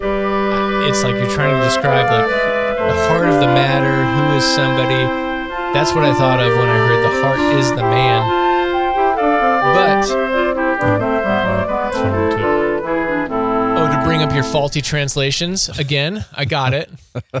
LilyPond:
<<
  \new Staff \with { instrumentName = "flute" } { \time 4/4 \tempo 4 = 131 d''2. e''4 | f''4 e''2 f''4 | g''1 | a''2 ais''2~ |
ais''4 g''4 a''4 g''4 | f''4 g''4 e''8 d''8 c''8 d''8 | e''4 d''4 c''4 b'4~ | b'4 a'2. | }
  \new Staff \with { instrumentName = "oboe" } { \time 4/4 b'2. c''4 | d''2 c''4 b'4 | c''1~ | c''4 d''2.~ |
d''4 c''2. | d''2 c''4 g'4 | c''4. b'4 a'4. | gis'4 e'2. | }
  \new Staff \with { instrumentName = "clarinet" } { \time 4/4 g'1 | gis'8 a'8 b'4. a'8 g'8 f'8 | e'1 | f'2 g'2 |
f'4 g'4 f'4. g'8 | a'4 g'4. f'8 e'8 d'8 | c'8 b8 a8 b8 c'8 e'8 f'4 | e'8 d'8 c'2. | }
  \new Staff \with { instrumentName = "bassoon" } { \time 4/4 g2. c'4 | b8 a8 gis4 a4 d'4 | c'1 | f'8 e'8 d'8 c'8 ais8 a8 ais8 c'8 |
d'4 e'4 f'4. e'8 | d'8 c'8 b8 g8 c'4. b8 | a8 g8 fis8 gis8 a4 d4 | e4 a,2. | }
>>